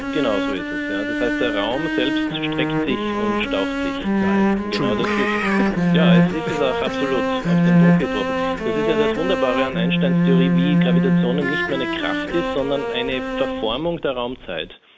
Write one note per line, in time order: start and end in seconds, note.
0.00 0.56 C#4
0.56 1.71 D4
1.73 2.30 D#4
2.30 2.87 D#3
2.87 3.43 G#3
3.43 4.01 C#4
4.03 4.57 G3
4.57 5.42 G#3
5.42 5.70 G3
5.75 6.30 F3
6.30 6.85 A#3
6.85 7.43 C4
7.44 8.00 F3
8.00 8.57 C4
8.58 9.15 A3
9.15 9.72 C4
9.72 11.42 F3
11.42 11.70 F4
11.71 11.99 E4
11.99 12.28 D4
12.30 12.58 C4
12.58 13.12 A#3
13.12 13.69 C4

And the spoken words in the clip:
Genau, so ist es. Ja, das heißt, der Raum selbst streckt sich und staucht sich. Geil. Genau, das ist ja, es ist es auch absolut auf den Punkt getroffen. Das ist ja das Wunderbare an Einsteins Theorie, wie Gravitation eben nicht mehr eine Kraft ist, sondern eine Verformung der Raumzeit.